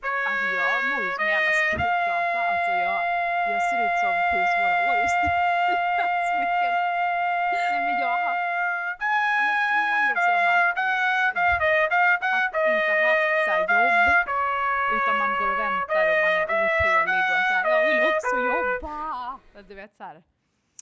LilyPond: \new Staff \with { instrumentName = "trumpet" } { \time 4/4 \tempo 4 = 102 cis''2 dis''4 f''4~ | f''1~ | f''1~ | f''2.~ f''16 gis''8.~ |
gis''4~ gis''16 f''4 fis''4 f''8 dis''16~ | dis''16 f''8 fis''8 dis''2 f''8.~ | f''16 cis''2~ cis''8. dis''4 | e''4 fis''4 dis''4 b'4 | }